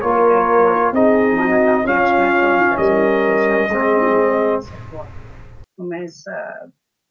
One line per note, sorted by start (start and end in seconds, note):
0.00 0.92 A#3
0.00 0.94 F4
0.00 0.94 A#4
0.00 0.92 C#5
0.92 1.84 C4
0.92 1.84 D#4
0.92 1.37 G#4
0.92 1.86 D#5
1.37 1.83 F#4
1.84 2.76 C#4
1.84 3.69 C#4
1.84 2.77 F4
1.84 2.77 F5
2.77 3.68 G3
2.77 3.70 A#4
2.77 4.62 D#5
3.68 4.60 G#3
3.68 4.64 C4
3.68 4.63 G#4